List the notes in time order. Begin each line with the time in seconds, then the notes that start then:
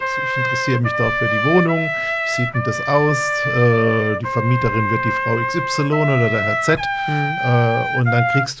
0.00 C5
0.83 D5
1.67 E5
2.54 D5
4.23 C5
5.91 E5
6.76 G5
8.04 F5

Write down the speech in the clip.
ich interessiere mich da für die Wohnung. Wie sieht denn das aus? Äh, die Vermieterin wird die Frau XY oder der Herr Z. Mhm. Äh, und dann kriegst